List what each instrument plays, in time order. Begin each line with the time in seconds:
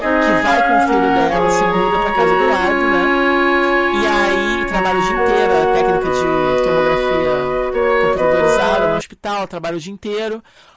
0.00 bassoon C4, clarinet D#4, oboe G#4, flute D#5
0.42 bassoon C#4, clarinet C#4, flute F5
0.86 bassoon A#3, oboe A#4, flute F#5
1.29 bassoon F3, clarinet G#4, oboe C#5, flute G#5
1.71 bassoon F#3, flute A#5
1.92 bassoon G#3
2.13 bassoon A#3, clarinet F#4
2.37 bassoon C4
2.57 bassoon C#4, clarinet F4, flute G#5
4.71 bassoon F#3, clarinet F#4, flute A#5
5.15 bassoon A#3, flute F#5
6.01 bassoon B3, oboe B4, flute D#5
7.72 bassoon A#3, oboe C#5, flute C#5
8.16 bassoon B3, oboe B4, flute D#5
8.38 bassoon A#3
8.57 bassoon G#3, clarinet G#4, flute E5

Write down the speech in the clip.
que vai com o filho dela, se muda pra casa do lado, né? E aí trabalha o dia inteiro, a técnica de tomografia computadorizada no hospital, trabalha o dia inteiro.